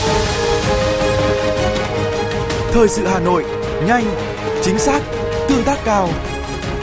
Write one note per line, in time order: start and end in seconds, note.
0.00 0.30 A4
0.34 0.64 A#4
0.64 1.90 C5
1.90 4.42 A#4
4.42 5.05 A4
5.09 5.68 A#4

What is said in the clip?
Thời sự Hà Nội, nhanh, chính xác, tương tác cao.